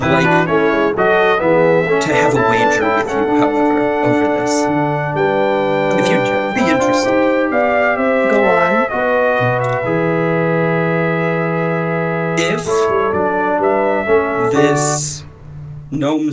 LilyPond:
<<
  \new Staff \with { instrumentName = "trumpet" } { \time 4/4 \tempo 4 = 128 b'4 cis''4 dis''4 e''4~ | e''4 a''4 g''8 fis''4.~ | fis''2. g''4~ | g''1 |
f''4 e''2 dis''4~ | dis''8 e''2.~ e''8~ | e''2. cis''4 | d''4 e''2 d''4 | }
  \new Staff \with { instrumentName = "horn" } { \time 4/4 g'8 fis'8 e'4 a'4 gis'4 | a'1~ | a'2. b'4~ | b'2 c''2 |
d''4 c''2 b'4~ | b'1~ | b'2. a'4~ | a'4 b'4 a'2 | }
  \new Staff \with { instrumentName = "trombone" } { \time 4/4 e'8 d'8 cis'4 fis'4 b4 | cis'8 d'8 e'8 d'8 e'8 cis'8 d'4~ | d'1~ | d'2 e'8 f'8 g'4~ |
g'2 a'4 fis'4~ | fis'4 gis'2.~ | gis'2. e'4 | d'2 cis'4 fis'4 | }
  \new Staff \with { instrumentName = "tuba" } { \time 4/4 e4 a8 gis8 fis4 e4 | a8 b8 cis'8 b8 cis'8 a8 d'4~ | d'2 d4 g4~ | g2 c'8 d'8 dis'4 |
b4 c'4 a4 b4 | b,4 e2.~ | e2. a8 g8 | fis4 g4 a4 d4 | }
>>